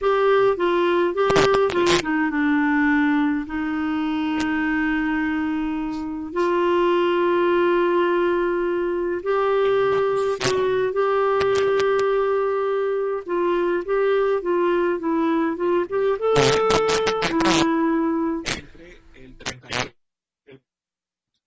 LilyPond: \new Staff \with { instrumentName = "clarinet" } { \time 4/4 \tempo 4 = 104 g'4 f'4 g'4 f'8 dis'8 | d'2 dis'2~ | dis'2. f'4~ | f'1 |
g'2 fis'4 g'4~ | g'2. f'4 | g'4 f'4 e'4 f'8 g'8 | a'2 e'2 | }